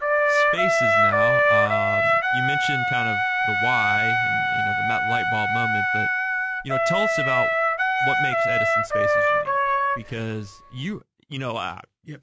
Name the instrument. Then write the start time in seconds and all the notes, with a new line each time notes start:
trumpet
0.00 D5
0.56 E5
1.11 D5
1.69 E5
2.21 F#5
6.69 E5
7.78 F#5
8.31 E5
8.90 D5
9.45 C#5